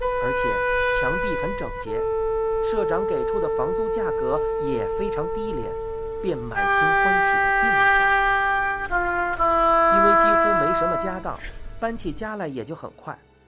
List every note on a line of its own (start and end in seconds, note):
0.00 1.85 B4
1.85 6.54 A4
6.54 8.88 G4
8.89 9.36 F4
9.37 11.25 E4